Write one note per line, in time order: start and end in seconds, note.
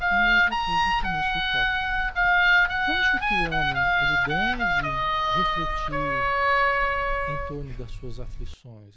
0.00 0.50 F5
0.50 1.03 A#5
1.03 2.11 F#5
2.15 2.69 F5
2.69 3.21 F#5
3.21 3.48 G#5
3.51 3.74 F#5
3.74 4.28 F5
4.28 4.55 F#5
4.59 4.83 F5
4.83 5.91 D#5
5.91 7.53 C#5